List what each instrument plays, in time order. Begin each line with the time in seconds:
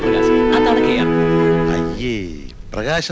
0.00 cello B2, viola B3, violin E4 A4
0.47 violin D#4
0.95 cello E3, violin E4 G#4